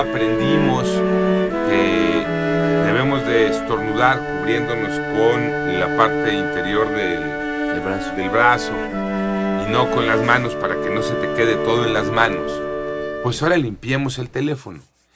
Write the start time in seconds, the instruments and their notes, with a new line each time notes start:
0.00 cello A3, viola E4, clarinet C#5
0.38 cello G3
0.74 cello F#3, viola F#4, clarinet D5
1.49 cello G#3 B3, viola E4, clarinet E5
1.89 cello C#4
2.22 cello E3 D4, viola G#4
2.96 cello A3 C#4, viola A4
3.73 cello D3 D4, clarinet F#5
7.40 cello D4
7.78 cello C#4
8.18 cello B3, viola B4
8.53 cello A3
8.91 cello G3, clarinet E5
9.65 cello A3 C#4, viola A4
9.99 clarinet D5
10.40 cello D3 A3, viola F#4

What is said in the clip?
aprendimos que debemos de estornudar cubriéndonos con la parte interior del, De brazo. del brazo y no con las manos para que no se te quede todo en las manos, pues ahora limpiemos el teléfono.